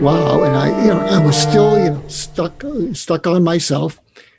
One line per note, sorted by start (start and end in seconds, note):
0.00 0.62 F#3
0.00 1.94 D4
0.00 0.62 A4
0.00 0.64 D5
0.62 1.26 G3
0.62 1.59 A#4
0.62 1.29 E5
1.30 1.96 D3
1.30 1.94 F5
1.63 1.95 A4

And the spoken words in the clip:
Wow. And I, you know, I was still, you know, stuck, stuck on myself.